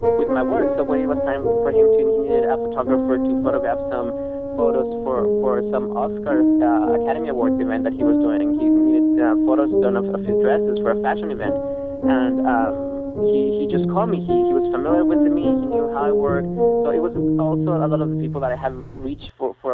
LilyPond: \new Staff \with { instrumentName = "tuba" } { \time 4/4 \tempo 4 = 105 ais8 c'8 cis'8 c'8 cis'8 ais8 a4 | ais4 c'4 cis'2 | ais4 gis2 dis'4 | ais4 c'4 d'4 dis'4~ |
dis'4 g4 gis2 | cis'4 c'4 cis'4 gis4 | f4 f'4 dis'8 d'8 c'8 ais8 | gis8 f8 ais4 dis2 | }